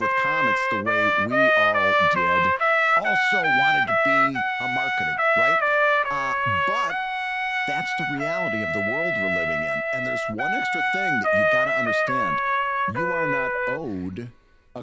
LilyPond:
\new Staff \with { instrumentName = "trumpet" } { \time 4/4 \tempo 4 = 139 c''2 d''4 dis''4 | d''4 c''4 e''4 fis''4 | g''4 e''4 fis''2 | e''4 d''4 cis''2 |
fis''2. e''4~ | e''1 | fis''2 dis''4 e''8 dis''8 | cis''2 b'2 | }